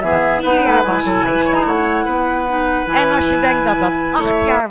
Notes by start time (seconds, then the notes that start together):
0.00 E3 B3 G#4 E5
0.42 B3 D#4 B4 F#5
0.64 A3
0.82 G#3 E4 G#5
1.04 F#3 A4
1.24 E3 B4
1.44 C#5
1.55 G#4
1.65 A3 C#5 F#5
2.05 B3 B4
2.48 D#4
2.86 E3 E4 G#5
4.17 A3 C#5
4.23 E5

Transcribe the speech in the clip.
dat dat vier jaar was, ga je staan. En als je denkt dat dat acht jaar